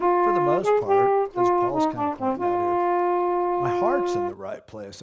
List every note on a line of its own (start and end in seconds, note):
0.00 0.61 F4
0.62 0.84 G#4
0.85 1.28 G4
1.33 1.71 F4
1.71 1.93 D#4
1.93 2.15 D4
2.18 2.37 C4
2.37 4.31 F4